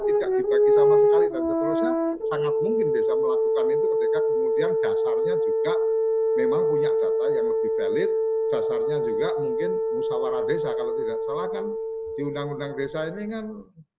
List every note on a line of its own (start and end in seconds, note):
0.00 0.22 G#4
0.22 0.43 F#4
0.43 1.30 G#4
1.30 2.18 E4
2.20 13.66 A4